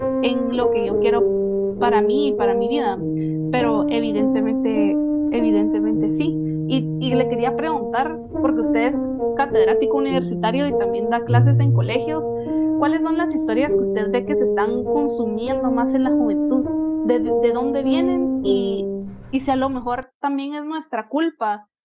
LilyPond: \new Staff \with { instrumentName = "tuba" } { \time 4/4 \tempo 4 = 101 c'4 ais8 gis8 g4 gis4 | ais4 dis4 d'4 c'4 | d'4 dis'4 dis2 | ais2 dis'8 d'8 c'8 ais8 |
a4 f4 ais4 ais,4 | ais4 dis'2 g4 | gis4 ais4 c'4 d'4 | dis'4 ais4 c'4 g4 | }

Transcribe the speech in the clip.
en lo que yo quiero para mí y para mi vida. Pero evidentemente, evidentemente sí. Y, le quería preguntar, porque usted es catedrático universitario y también da clases en colegios, ¿cuáles son las historias que usted ve que se están consumiendo más en la juventud? ¿De, dónde vienen? Y, si a lo mejor también es nuestra culpa